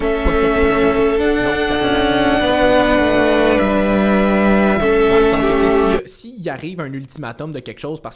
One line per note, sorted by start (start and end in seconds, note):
0.00 1.19 A3
0.00 1.18 C#4
0.00 2.39 A4
0.00 1.19 E5
1.18 4.78 D4
1.18 1.79 D4
1.18 3.58 F#5
1.80 2.40 C#4
2.39 2.98 B3
2.39 4.79 B4
2.98 3.58 A3
3.58 4.80 G3
3.58 5.98 E5
4.79 5.99 A3
4.79 5.99 C#4
4.79 5.40 A4
5.41 5.99 G4